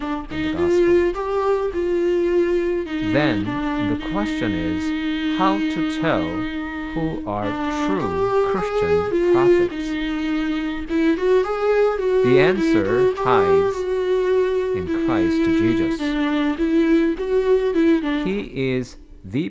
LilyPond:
\new Staff \with { instrumentName = "viola" } { \time 4/4 \tempo 4 = 105 d'8 dis'8 f'4 g'4 f'4~ | f'4 dis'4 d'4 dis'4~ | dis'1~ | dis'4 d'4 g'4 gis'4 |
f'4 dis'2 e'8 fis'8 | gis'4 fis'4 e'8 fis'8 g'4 | fis'2 e'2 | d'4 e'4 fis'4 e'8 d'8 | }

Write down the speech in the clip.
in the Gospel. Then the question is how to tell who are true Christian prophets. The answer hides in Christ Jesus. He is the